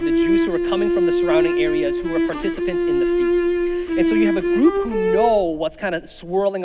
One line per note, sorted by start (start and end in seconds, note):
0.00 0.49 E4
0.49 2.04 F4
2.04 2.30 E4
2.33 2.41 D4
2.41 2.54 E4
2.57 3.86 F4
3.88 4.40 E4
4.41 4.63 F4
4.63 4.89 G4
4.90 5.42 A4